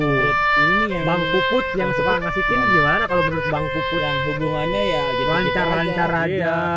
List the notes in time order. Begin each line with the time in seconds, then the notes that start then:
0.00 D5
0.89 C5
1.78 B4
2.20 D5
3.08 C5
3.30 B4
3.55 C5
4.40 B4